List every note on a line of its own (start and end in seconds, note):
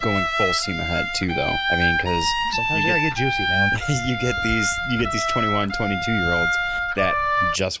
0.00 0.61 E5
0.61 1.24 F5
1.28 2.05 G5
2.05 2.52 A#5
2.52 3.15 A5
3.15 3.78 G5
3.80 5.03 F5
5.03 5.66 E5
5.69 6.95 F5
6.97 7.56 D5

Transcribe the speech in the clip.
going full steam ahead too. Though I mean, because Sometimes you, gotta get juicy, man. you get these you get these 21 22 year olds that just